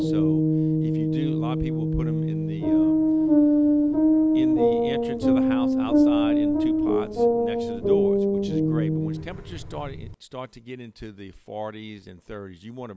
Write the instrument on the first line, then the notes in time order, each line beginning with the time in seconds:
tuba
0.00 D#3
2.62 D#4
3.27 D4
3.93 D#4
4.56 A#3
5.22 C4
5.90 D4
6.54 D#4
6.87 G#3
7.16 A#3
7.83 G3
8.48 D#3